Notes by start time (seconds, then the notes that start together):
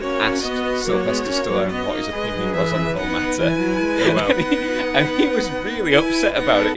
0.00 A#3 C#4 F#4 C#5
0.40 B3 D#5
0.85 F#3 A#3 C#5
1.04 G#3 B3
1.26 A#3 C#4
1.45 F#3 A#3
1.69 B3 D#5
1.88 A#3 D#4
2.10 G#3 G#4 B4
2.36 F#3
2.53 E3 E5
2.97 B3 D#4 F#5
3.38 E3 E4 G#5
3.58 F#3
3.79 G#3
4.03 E3
4.21 B3 D#4 F#5
5.89 E4 G#5
6.35 B3 D#4 F#5
6.56 A4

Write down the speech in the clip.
asked Sylvester Stallone what his opinion was on the whole matter. Oh, wow. and, he, and he was really upset about it.